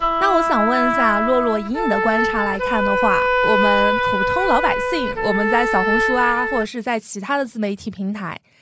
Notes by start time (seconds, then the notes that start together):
0.00 E4
1.74 A4
2.59 B4
5.15 A4